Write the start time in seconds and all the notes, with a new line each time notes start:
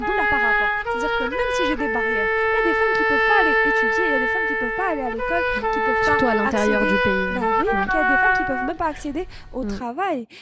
0.00 G#4
0.85 A#4
1.31 B4
1.77 A4
5.18 B4
5.62 A4
6.52 B4
7.40 A4
7.65 G4
7.86 F#4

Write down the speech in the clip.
Par rapport. C'est-à-dire que même si j'ai des barrières, il y a des femmes qui peuvent pas aller étudier, il y a des femmes qui peuvent pas aller à l'école, hmm. qui peuvent Surtout pas. Surtout à l'intérieur du pays. Hein. Bah oui, il y a des femmes qui peuvent même pas accéder au hmm. travail.